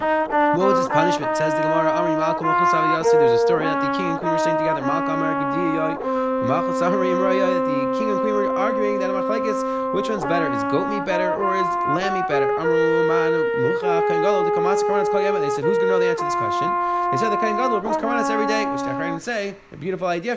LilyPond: \new Staff \with { instrumentName = "trombone" } { \time 4/4 \tempo 4 = 100 dis'8 d'8 c'8 d'8 dis'2 | f'4 ais4 cis'4 dis'4 | cis'2 c'2~ | c'1~ |
c'4 cis'4. dis'8 f'4 | fis'8 gis'8 ais'2 gis'4~ | gis'2 ais'4 f'4~ | f'4.~ f'16 dis'16 cis'2 | }